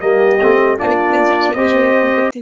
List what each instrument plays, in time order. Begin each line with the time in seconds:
0.00 tuba G3, trombone A#3, horn G4, trumpet D#5
0.40 tuba A3, trombone C4
0.77 tuba A#3, trombone D4, horn F4, trumpet D5
1.53 tuba C4, trombone G4, horn C5, trumpet D#5